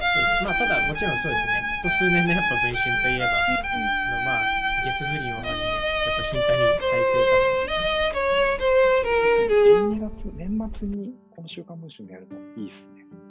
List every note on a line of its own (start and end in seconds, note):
0.00 0.45 F5
0.48 0.93 G5
0.95 1.83 G#5
1.83 2.26 G5
2.26 2.71 G#5
2.73 3.18 G5
3.19 3.63 F5
3.63 5.43 G5
5.43 6.33 D#5
6.34 6.79 D5
6.80 7.67 C5
7.67 8.12 D#5
8.13 8.58 C#5
8.59 9.03 C5
9.03 9.48 A#4
9.48 9.93 G#4